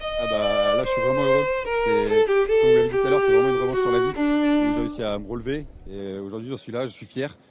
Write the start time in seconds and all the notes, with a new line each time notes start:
0.00 D#5
0.41 D5
0.83 C5
1.64 A#4
2.09 A4
2.27 G4
2.48 A4
2.92 G4
3.72 F#4
4.15 D4